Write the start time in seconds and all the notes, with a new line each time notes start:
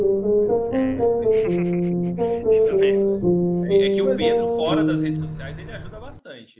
0.00 G3
0.22 G#3
0.48 A#3
0.71 C4
0.98 A#3
1.23 A3
1.46 F3
2.18 A#3
2.44 A3
2.70 G3
3.22 F3
3.68 G3
4.20 A#3
4.67 D#3